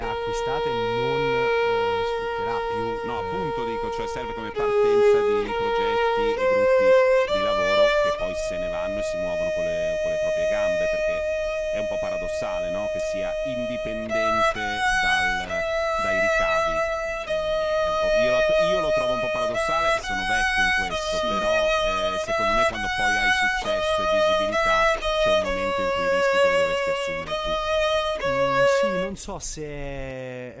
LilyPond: \new Staff \with { instrumentName = "violin" } { \time 4/4 \tempo 4 = 66 ais'1~ | ais'4 gis'4 ais'4 c''4 | d''4 dis''2.~ | dis''2.~ dis''8 e''8 |
fis''4 e''2 dis''4~ | dis''4. e''8 fis''4 dis''4~ | dis''8 e''8 fis''4 dis''4 e''8 dis''8 | cis''2 dis''4 cis''4 | }